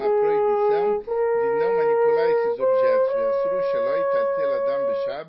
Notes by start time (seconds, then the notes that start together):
0.00 G#4
1.07 A#4
2.59 C5
3.08 C#5